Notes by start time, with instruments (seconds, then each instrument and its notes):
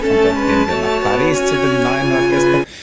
0.00 cello A3, viola C#4, violin A4 A5
0.35 cello G#3, violin B4
0.68 cello A3, viola F#4, violin C#5
1.02 cello B3
1.33 cello C#4, violin G#5
2.00 cello C#3, viola F4
2.30 violin B4